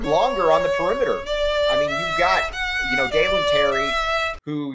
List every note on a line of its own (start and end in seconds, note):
0.03 1.26 C#5
1.26 1.88 D5
1.88 2.50 E5
2.52 3.11 F#5
3.11 3.72 D5
3.72 4.34 E5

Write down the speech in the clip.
longer on the perimeter. I mean, you've got you know Dalen Terry, who